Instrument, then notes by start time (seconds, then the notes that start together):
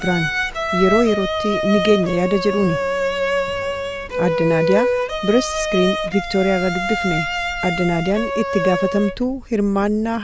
violin
0.00 F#5
0.55 E5
1.05 D#5
2.05 C#5
4.10 B4
5.08 D#5
6.10 F5
8.14 C#5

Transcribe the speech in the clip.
biraan yeroo yerootti ni geenya yaada jedhuuni. Adda naadiyaa bireest iskiriin viiktooriyaa dubbifne adda naadiyaan itti gaafatamtuu hirmaannaa